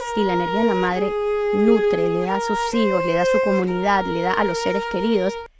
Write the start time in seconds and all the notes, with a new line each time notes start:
0.00 A#4
0.94 G#4
2.28 A#4
2.72 C5
3.67 A#4